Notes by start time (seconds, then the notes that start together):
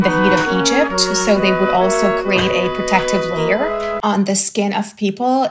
0.00 B3 D#4 F#4 B4
0.44 A#3 C#4 C#5
0.68 G#4
0.89 F#3 F#4 A#4
1.32 B3 B4 D#5
1.77 A#3 C#5 E5
2.23 B3 B4 D#5
3.34 A#3
3.56 G#3 G#4 E5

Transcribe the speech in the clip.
the heat of Egypt. So they would also create a protective layer on the skin of people.